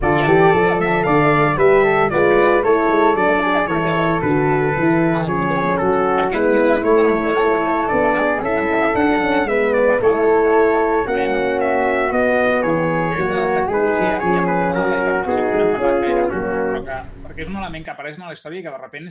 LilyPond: <<
  \new Staff \with { instrumentName = "trumpet" } { \time 4/4 \tempo 4 = 114 d''4. e''8 f''4 e''4 | d''4 cis''4 d''4 cis''4 | b'2 cis''4 a'4 | b'4 cis''2 d''4 |
e''4 fis''4 e''8 d''8 cis''4~ | cis''4 fis''4 e''4 dis''4 | cis''2 b'4 cis''8 b'8 | ais'4 gis'2 fis'4 | }
  \new Staff \with { instrumentName = "flute" } { \time 4/4 a'2 d''4 b'8 a'8 | b'4 a'4. gis'8 a'4~ | a'2 gis'4 fis'4 | e'2 a'4. gis'8 |
a'2 b'4 a'4~ | a'4 fis'2. | gis'4 fis'4 gis'2 | fis'2 f'4 cis'4 | }
  \new Staff \with { instrumentName = "horn" } { \time 4/4 f'8 g'8 a'2 g'4 | f'4 e'4 d'4 e'4 | fis'4 e'4 cis'2 | b4 a4 e'4 d'4 |
e'4 d'8 cis'8 b4 e'4~ | e'4 cis'2 b4~ | b4 ais4 dis'4 cis'4~ | cis'4 dis'4 cis'8 b8 ais4 | }
  \new Staff \with { instrumentName = "tuba" } { \time 4/4 d8 e8 f4 d4 g4 | gis4 a8 gis8 fis4 e4 | d4 e4 f4 fis4 | gis4 a2 b4 |
cis'4 d'4 gis4 a4~ | a4 ais2 b4 | e4 fis4 gis8 fis8 f4 | fis4 b8 gis8 cis'4 fis4 | }
>>